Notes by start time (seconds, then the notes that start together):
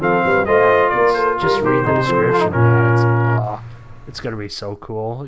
0.00 F3 C4 A4 F5
0.25 G3 B4
0.45 A3 F4 C5 D#5
0.89 A#3 A#4 D5
1.13 A4 C5
1.40 G3 A#4
1.60 D#3 G4 C5
1.85 C3 D#4 A4
1.94 G4
2.05 F3 C4 A4
2.32 F4
2.39 D#4
2.51 A#2 C#4 F4 A#4